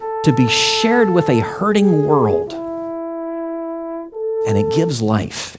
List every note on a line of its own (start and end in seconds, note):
0.00 1.64 A4
1.65 2.47 G#4
2.47 4.11 E4
4.12 4.94 A4